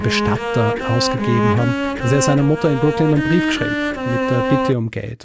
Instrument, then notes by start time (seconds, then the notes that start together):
cello
0.00 G#3
0.37 A#3
0.79 C4
1.18 G#3
1.57 C#4
1.99 C4
2.38 A#3
3.17 D#4
3.57 D4
3.94 C4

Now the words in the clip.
Bestatter ausgegeben haben, dass er seiner Mutter in Brooklyn einen Brief geschrieben hat mit der Bitte um Geld.